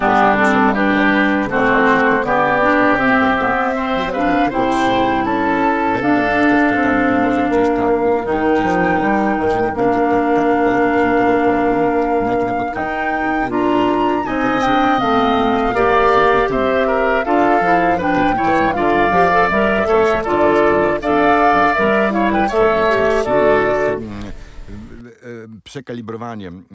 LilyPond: <<
  \new Staff \with { instrumentName = "flute" } { \time 4/4 \tempo 4 = 80 g'8 a'8 b'4 c''4 d''4 | e''4. f''8 g''4 a''4 | f''2. g''4~ | g''4 f''2.~ |
f''4 g''4 ais''4 gis''8 g''8 | f''2 e''4 f''4 | g''4 f''4 e''4 d''4 | f''4 e''8 f''16 g''16 e''4 d''4 | }
  \new Staff \with { instrumentName = "oboe" } { \time 4/4 d'4 g'4 fis'4 g'4~ | g'4 c''8 b'8 c''4 a'4~ | a'2 ais'2~ | ais'1~ |
ais'2. dis''4~ | dis''4 d''4 c''8 ais'8 a'4 | b'8 cis''8 d''4. cis''8 a'4 | d''4. cis''16 b'16 cis''4 a'4 | }
  \new Staff \with { instrumentName = "clarinet" } { \time 4/4 b8 c'8 d'4 c'4 b8 d'8 | c'8 b8 c'8 d'8 e'2 | d'2. dis'4~ | dis'4 d'2.~ |
d'4 dis'4 f'4 dis'8 d'8 | c'4 g'2 f'8 e'8 | d'8 e'8 f'8 g'16 a'16 ais'8 a'8 f'4 | a'4 ais'8 e'8 a'8 g'8 fis'4 | }
  \new Staff \with { instrumentName = "bassoon" } { \time 4/4 g2 a4 b4 | c'2 c4 cis'4 | d'4 c'4 ais4 dis8 f8 | g8 dis8 ais2.~ |
ais4 dis'4 d'4 c'4 | a4 ais4 c'4 d'8 f8~ | f8 e8 d8 f8 g8 a8 d4 | d'4 g4 a4 d4 | }
>>